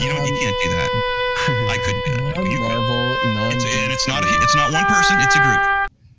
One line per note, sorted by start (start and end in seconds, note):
0.00 2.35 B4
2.35 4.12 C5
4.13 4.72 D5
4.72 5.88 G4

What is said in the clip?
You know, you can't do that. I couldn't do that. Non-Marvel, non. And it's not a, it's not one person. It's a group.